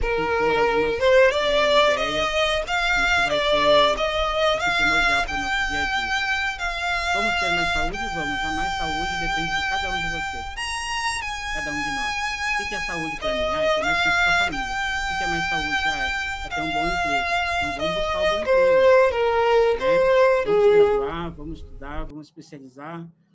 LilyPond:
\new Staff \with { instrumentName = "violin" } { \time 4/4 \tempo 4 = 91 ais'4. c''8 d''4 dis''4 | f''4 d''4 dis''4 f''4 | g''2 f''2 | g''1 |
ais''4 gis''2. | dis''4 f''4 g''2~ | g''4 f''2 dis''4 | c''4 ais'4 c''4 gis'4 | }